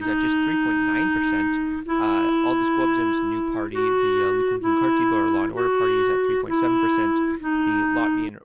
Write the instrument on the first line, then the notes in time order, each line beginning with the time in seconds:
clarinet
0.00 D#4
1.85 E4
3.71 F#4
4.59 E4
5.53 F#4
6.46 E4
7.39 D#4